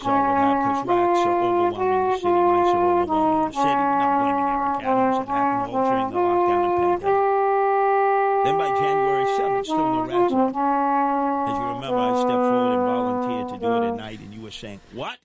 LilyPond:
\new Staff \with { instrumentName = "saxophone" } { \time 4/4 \tempo 4 = 137 cis'2 f'2 | fis'4 f'2 dis'4 | cis'2. c'4 | cis'4 c'4 f'2 |
g'1~ | g'2 dis'4 f'8 c'8 | cis'2. b4~ | b2. ais4 | }